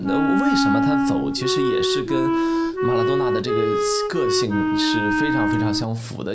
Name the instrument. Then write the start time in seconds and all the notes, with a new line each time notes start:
clarinet
0.00 C#4
1.37 F#4
2.04 E4
2.72 F#4
3.44 G#4
4.11 F#4
4.47 D#4